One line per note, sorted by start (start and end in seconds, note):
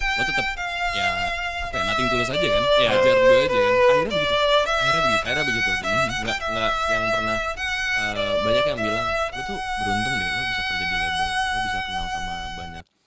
0.00 0.56 G5
0.56 1.72 F5
1.72 2.30 E5
2.33 2.89 D5
2.89 3.47 C5
3.47 4.06 B4
4.10 4.65 D5
4.65 5.23 E5
5.24 5.83 F#5
5.83 6.09 E5
6.09 6.24 F#5
6.26 6.39 G5
6.39 7.56 E5
7.56 8.14 F#5
8.15 8.74 D5
8.77 9.32 E5
9.32 12.80 F#5